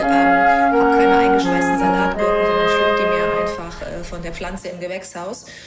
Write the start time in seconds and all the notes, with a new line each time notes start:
0.00 C#4 G#4 F5
0.71 A#3 A#4 F#5
1.42 F3 G#4 G#5
1.78 F#3 A#4
2.14 G#3 G#4 C5 D#5